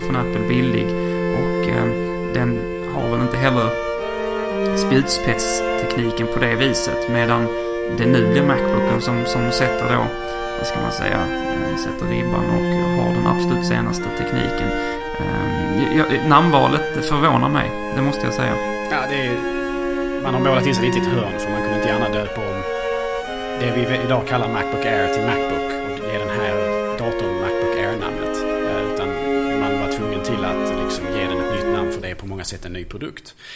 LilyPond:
<<
  \new Staff \with { instrumentName = "violin" } { \time 4/4 \tempo 4 = 60 c''2. d''4 | dis''4 f''4 d''2 | c''4 f''4 g''2 | a''2 f''4 g''4~ |
g''4~ g''16 gis''2~ gis''8.~ | gis''16 ais''4 gis''4 fis''4.~ fis''16~ | fis''16 f''4.~ f''16 dis''4 cis''4 | dis''4 f''4 dis''4 cis''4 | }
  \new Staff \with { instrumentName = "violin" } { \time 4/4 a'2. ais'4~ | ais'4 c''4 ais'2 | a'8 ais'8 c''4 d''4 c''4~ | c''2 ais'2~ |
ais'4~ ais'16 c''2 cis''8.~ | cis''4~ cis''16 c''4 cis''4 dis''8.~ | dis''16 cis''4.~ cis''16 c''4 ais'4 | gis'2~ gis'8 fis'8 f'4 | }
  \new Staff \with { instrumentName = "viola" } { \time 4/4 f'1 | g'4 f'2.~ | f'2. e'4 | f'2. dis'4~ |
dis'2.~ dis'16 f'8.~ | f'16 fis'8 f'8 dis'4 ais'4 gis'8.~ | gis'2. f'4 | dis'4 cis'4 c'4 cis'8 f'8 | }
  \new Staff \with { instrumentName = "cello" } { \time 4/4 f2. ais4 | a8 g8 a4 ais2 | f8 g8 a4 ais4 c'4 | f2 d'4 dis'4~ |
dis'16 dis4 gis2 cis'8.~ | cis'16 fis4 gis4 ais4 c'8.~ | c'16 cis'4.~ cis'16 gis4 ais4 | c'4 cis'4 gis4 ais8 gis8 | }
>>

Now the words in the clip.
från Apple, billig. Och eh, den har väl inte heller spjutspetstekniken på det viset. Medan det nu blir Macbooken som, som sätter då, vad ska man säga, eh, sätter ribban och har den absolut senaste tekniken. Ehm, namnvalet förvånar mig, det måste jag säga. Ja, det är man har målat in sig lite i ett hörn för man kunde inte gärna döpa om det vi idag kallar Macbook Air till Macbook och ge den här datorn Macbook Air-namnet. Eh, utan man var tvungen till att liksom ge den ett nytt namn för det är på många sätt en ny produkt.